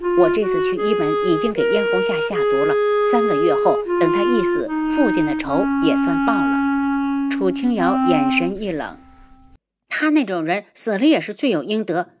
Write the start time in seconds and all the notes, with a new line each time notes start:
0.00 F4
0.39 F#4
0.75 G#4
1.55 A#4
2.31 G#4
3.85 F4
4.64 D#4
5.43 C#4
7.74 C4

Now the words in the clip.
我这次去一门已经给嫣红夏下毒了，三个月后等他一死，父亲的仇也算报了。楚清瑶眼神一冷，他那种人死了也是罪有应得。